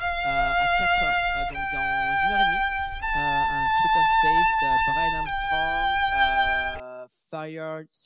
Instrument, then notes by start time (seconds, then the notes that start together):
violin
0.00 F5
1.54 G5
3.01 A5
5.25 G5